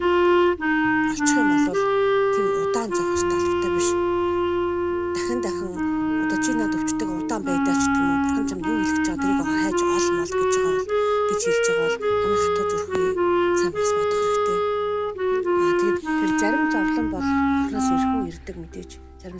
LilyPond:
\new Staff \with { instrumentName = "clarinet" } { \time 4/4 \tempo 4 = 105 f'4 dis'4 d'4 g'4~ | g'4 f'2.~ | f'2 dis'2~ | dis'4 cis'2 dis'4 |
cis'8 dis'8 f'4 fis'4 gis'4 | ais'4 gis'4. fis'8 f'4 | gis'2~ gis'8 fis'8 f'4 | dis'2 cis'4 c'4 | }